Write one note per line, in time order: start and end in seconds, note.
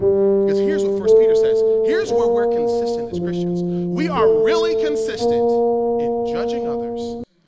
0.00 1.03 G3
1.03 2.06 A3
2.07 3.11 A#3
3.11 4.14 F3
4.16 5.18 A3
5.18 7.24 A#3